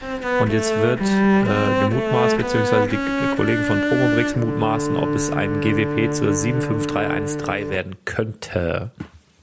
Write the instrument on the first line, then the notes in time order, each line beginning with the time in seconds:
cello
0.01 C4
0.22 B3
0.47 A3
0.99 G3
1.46 C4
1.91 A3
2.41 B3
2.90 C#4
3.37 D4
4.34 D3